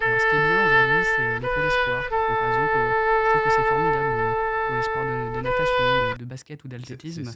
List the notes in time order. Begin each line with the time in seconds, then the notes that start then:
0.00 A4
1.42 B4
2.10 A4
5.44 B4